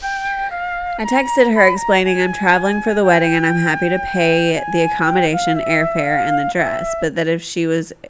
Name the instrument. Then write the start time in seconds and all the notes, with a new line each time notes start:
flute
0.01 G5
0.50 F5
1.03 A#5
1.54 B5
1.75 A#5
2.03 G#5
3.02 G5
4.54 G#5
5.03 G5
5.32 F5
5.55 E5
6.03 F5
6.56 E5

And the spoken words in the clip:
I texted her explaining I'm traveling for the wedding and I'm happy to pay the accommodation, airfare, and the dress, but that if she was